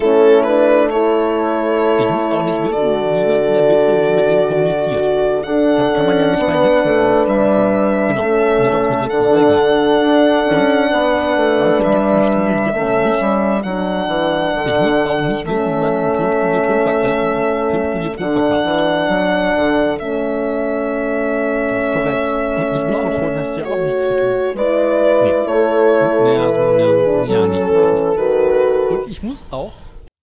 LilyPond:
<<
  \new Staff \with { instrumentName = "violin" } { \time 4/4 \tempo 4 = 66 a'8 b'8 cis''2 d''4~ | d''2 fis''2 | e''2 fis''2~ | fis''4 e''2 fis''4~ |
fis''4 e''2. | fis''2 e''2~ | e''2 cis''4 d''4 | cis''4 b'4 a'4 b'4 | }
  \new Staff \with { instrumentName = "horn" } { \time 4/4 e'4 a'2.~ | a'4 fis'4 a'4 b'4~ | b'4 a'2. | b'2 a'2~ |
a'1~ | a'1~ | a'2. b'4 | a'4. gis'8 a'2 | }
  \new Staff \with { instrumentName = "horn" } { \time 4/4 cis'8 d'8 e'2 fis'4~ | fis'2 d'2~ | d'4 cis'4 d'2~ | d'2 cis'4 d'4~ |
d'4 cis'2. | d'2 cis'2~ | cis'2 fis'4 e'4~ | e'4.~ e'16 d'16 cis'4 fis'4 | }
  \new Staff \with { instrumentName = "bassoon" } { \time 4/4 a2. d4~ | d2 d'8 cis'8 b8 a8 | g4 a4 d4 d'8 cis'8 | b8 a8 g4 a8 g8 fis8 e8 |
d4 a2. | d8 e8 fis8 d8 a2~ | a2. gis4 | a4 e4 fis8 e8 dis4 | }
>>